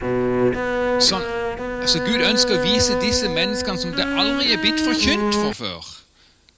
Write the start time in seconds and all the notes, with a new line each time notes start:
0.01 B2
0.54 B3
1.10 A#3
1.58 B3
3.92 C#4
4.47 D#4
5.00 G#3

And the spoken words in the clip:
Sånn, altså Gud ønsker å vise disse menneskene som det aldri er blitt forkynt for før,